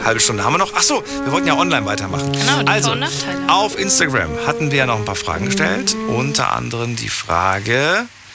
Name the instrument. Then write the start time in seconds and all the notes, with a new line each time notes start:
double bass
0.00 G#3
1.05 C#4
2.09 C#3
3.18 C#4
3.75 C4
4.25 A#3
4.81 G#3
5.36 G3
5.86 A3